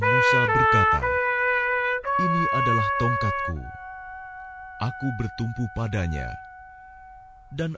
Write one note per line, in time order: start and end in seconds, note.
0.01 0.48 B4
0.48 0.98 A4
1.01 2.02 B4
2.04 3.54 C#5
3.54 7.57 F#5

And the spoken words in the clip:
Musa berkata, Ini adalah tongkatku. Aku bertumpu padanya, dan